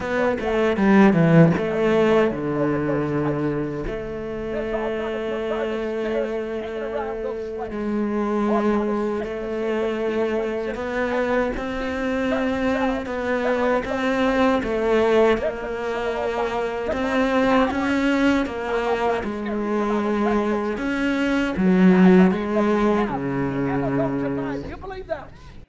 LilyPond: \new Staff \with { instrumentName = "cello" } { \time 4/4 \tempo 4 = 78 b8 a8 g8 e8 a4 d4~ | d4 a2.~ | a2 gis2 | a2 b4 c'4~ |
c'4 b4 c'4 a4 | ais2 c'4 cis'4 | ais4 gis2 cis'4 | fis4 gis4 cis2 | }